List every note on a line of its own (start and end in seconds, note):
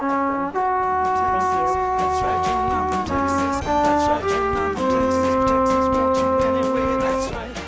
0.00 0.53 C#4
0.53 3.07 F#4
3.07 3.64 C#4
3.64 4.20 D4
4.21 4.76 G4
4.76 7.31 C4